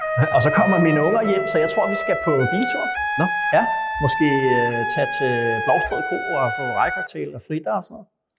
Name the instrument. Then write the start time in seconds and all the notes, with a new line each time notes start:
trumpet
0.00 D#5
1.23 E5
2.39 F#5
2.95 G#5
3.56 A5
4.71 G#5
5.90 F#5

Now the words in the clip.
Og så kommer mine unger hjem, så jeg tror, vi skal på biltur. Nå, Ja, måske øh, tage til Blåstred Kro og få rejkoktail og fridag og sådan noget.